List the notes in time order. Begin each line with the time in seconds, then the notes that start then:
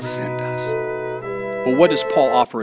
0.00 B2 D#4 F#4 B4
0.65 A3
1.21 G3 E4 B4 E5
1.83 A3 A4 C5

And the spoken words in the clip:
sin does. But what does Paul offer